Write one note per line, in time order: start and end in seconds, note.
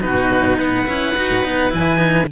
0.00 0.58 B2
0.00 0.85 D#4
0.00 0.57 F#4
0.00 0.57 B4
0.57 0.87 B3
0.57 2.27 B4
0.57 1.72 F#5
0.86 1.16 C#4
0.86 1.14 E4
1.16 1.44 D#4
1.16 1.44 F#4
1.44 1.72 B3
1.44 1.70 D#4
1.70 2.27 E3
1.70 1.96 E4
1.70 2.27 G#5
1.96 2.25 D#4